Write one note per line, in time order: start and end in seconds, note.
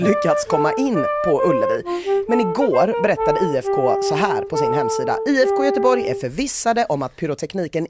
0.00 0.45 D5
0.45 0.90 A4
0.92 1.35 D5
1.35 1.80 C5
1.80 2.02 F4
2.02 2.25 G4
2.26 2.58 A4
2.58 2.69 A#4
2.70 2.88 C5
2.88 3.11 A#4
3.14 3.59 A4
3.60 4.49 G4
4.49 5.38 A4
5.38 6.27 G4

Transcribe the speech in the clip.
lyckats komma in på Ullevi. Men igår berättade IFK så här på sin hemsida. IFK Göteborg är förvissade om att pyrotekniken